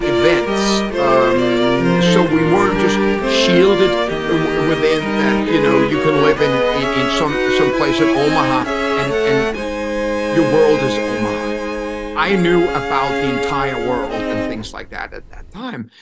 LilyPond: <<
  \new Staff \with { instrumentName = "violin" } { \time 4/4 \tempo 4 = 132 d''4 dis''4 c''4 d''4 | c''4 ais'2 c''4 | d''4 dis''2. | b'4 cis''4 dis''4 e''4 |
fis''4 gis''2 e''4 | fis''4 gis''2.~ | gis''2. f''4~ | f''2. dis''4 | }
  \new Staff \with { instrumentName = "violin" } { \time 4/4 ais'2 c''4. ais'8~ | ais'8 a'8 f'4 g'4. f'8~ | f'4 g'2 ais'4 | gis'4 fis'4 b'4 cis''4 |
b'4. cis''8 dis''4 cis''4~ | cis''4 c''2.~ | c''2. gis'4~ | gis'1 | }
  \new Staff \with { instrumentName = "viola" } { \time 4/4 f'4 g'4 f'2~ | f'8 dis'8 d'2 c'4 | ais2. dis'4~ | dis'8 e'8 dis'8 cis'8 gis'2 |
fis'4 e'4 dis'4 gis'4 | a'4 dis'2.~ | dis'2. cis'4~ | cis'2. dis'4 | }
  \new Staff \with { instrumentName = "cello" } { \time 4/4 ais4 g4 a4 ais4 | f4 ais,4 g4 a4 | ais4 dis2 g4 | gis4 ais4 b4 cis'4 |
dis'4 e'4 c'4 cis'4 | a4 gis2.~ | gis2. cis'4~ | cis'2. c'4 | }
>>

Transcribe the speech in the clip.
events. Um, so we weren't just shielded uh, within that. You know, you can live in in in some some place in Omaha, and and your world is Omaha. I knew about the entire world and things like that at that time.